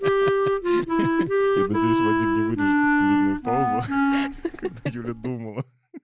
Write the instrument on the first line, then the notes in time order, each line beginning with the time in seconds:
clarinet
0.00 G4
0.61 F4
0.86 E4
1.26 G4
1.70 E4
2.54 D4
3.41 B3
3.86 C#4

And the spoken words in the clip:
Я надеюсь, Вадим не вырежет эту длинную паузу, когда Юля думала.